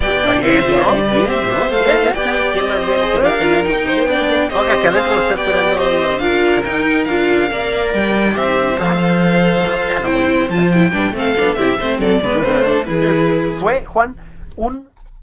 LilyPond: <<
  \new Staff \with { instrumentName = "violin" } { \time 4/4 \tempo 4 = 140 g''4 e''4 d''4 e''4 | f''4 g''4 dis''4. f''8~ | f''8 g''2 dis''4 f''8~ | f''8 g''4 dis''4 f''4 g''8~ |
g''8 f''2 g''4 e''8~ | e''8 f''2. g''8~ | g''8 a''8 g''4 f''4 e''4 | d''4 c''4 b'2 | }
  \new Staff \with { instrumentName = "violin" } { \time 4/4 d''4 c''4. b'8 c''4~ | c''4 d''4. c''4 ais'8~ | ais'4 c''8 d''4 c''4.~ | c''8 d''4 c''4 ais'4.~ |
ais'4. d''2 c''8~ | c''1~ | c''4. b'8 a'4 g'8 c''8 | a'8 b'4 a'8 gis'2 | }
  \new Staff \with { instrumentName = "viola" } { \time 4/4 g'8 d'8 e'8 f'8 g'2 | a'4 g'2 gis'8 g'8 | f'8 dis'4 d'4 g'4 gis'8~ | gis'8 g'2 f'4 dis'8~ |
dis'8 f'4 ais'2 g'8~ | g'8 a'2. e'8~ | e'8 f'8 e'8 d'8 c'8 d'8 e'8 c'8~ | c'8 b8 c'8 d'8 e'2 | }
  \new Staff \with { instrumentName = "cello" } { \time 4/4 b4 c'4 g4 c'8 b8 | a4 b4 c'4. d'8~ | d'8 dis'4 b4 c'4.~ | c'8 b4 c'4 d'4 dis'8~ |
dis'8 d'4 ais4 g4 c'8~ | c'8 f2 f'4 c'8~ | c'8 f4 g8 a8 b8 c'8 a8 | fis8 gis8 a4 e2 | }
>>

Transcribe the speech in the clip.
gallina, Bien, ¿no? bien, ¿no? Bien, ya, está, ¿quién más viene? ¿Qué ¿Eh? más tenemos, no? Sí, sí. Oiga, que adentro lo está esperando el, general G del secretario y eso. Claro. No, pues ya no voy a ir, voy a estar aquí en la camioneta. Que entren aquí. Es- fue, Juan, un